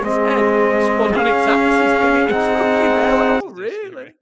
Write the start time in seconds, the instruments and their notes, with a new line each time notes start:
0.00 cello G#3, trombone C4, horn G#4, trumpet D#5
1.15 cello C#4, trombone C#4, trumpet F5
2.28 cello C4, trombone D#4, trumpet F#5